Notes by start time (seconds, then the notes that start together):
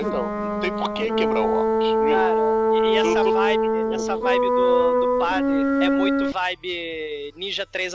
0.00 G#3
1.07 A3
4.20 B3
5.29 C#4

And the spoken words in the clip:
Então, não tem por que quebrar o óculos. Justo. Cara, e, e essa vibe, essa vibe do, do padre é muito vibe Ninja 3